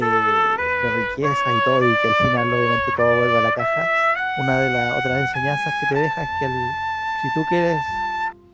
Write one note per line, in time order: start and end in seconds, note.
0.01 0.57 A4
0.57 1.17 B4
1.22 1.80 C#5
1.80 2.37 D5
2.37 2.96 C#5
2.98 3.57 D5
3.58 4.15 E5
4.15 5.34 F#5
5.34 5.93 G#5
5.95 8.32 A5